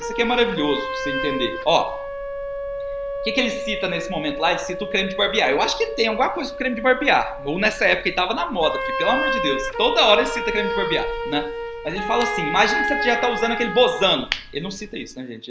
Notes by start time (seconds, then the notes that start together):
0.00 A#4
0.56 C5
1.65 C#5
8.61 C5
9.73 A#4
11.95 G#4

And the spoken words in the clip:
Isso aqui é maravilhoso pra você entender. Ó, o que, que ele cita nesse momento lá? Ele cita o creme de barbear. Eu acho que tem alguma coisa com creme de barbear. Ou nessa época ele estava na moda, porque pelo amor de Deus, toda hora ele cita creme de barbear, né? Mas ele fala assim: imagina que você já está usando aquele Bozano. Ele não cita isso, né, gente?